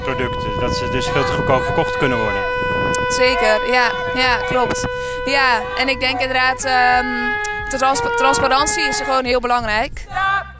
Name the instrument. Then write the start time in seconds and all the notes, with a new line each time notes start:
oboe
0.00 B4
6.61 G#4
7.93 A#4
8.57 G#4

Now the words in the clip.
producten. Dat ze dus veel te goedkoop verkocht kunnen worden. Zeker, ja, ja klopt. Ja, en ik denk inderdaad, um, trans transparantie is gewoon heel belangrijk.